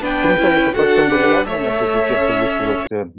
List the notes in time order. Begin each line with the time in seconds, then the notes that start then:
0.00 B3 D4 B4 G5
0.37 C#4 E4
0.72 D4 F#4 A4 F#5
1.08 G4 B4
1.43 A3 A4 C#5 E5
2.15 C#4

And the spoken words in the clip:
Комментарии под постом были разные, нашлись и те, кто высказался